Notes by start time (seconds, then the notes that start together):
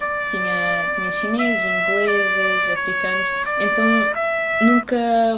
0.00 D5
1.38 E5
2.07 D5
2.75 C#5
3.45 D5
4.14 E5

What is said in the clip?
Tinha, tinha chineses, ingleses, africanos, então nunca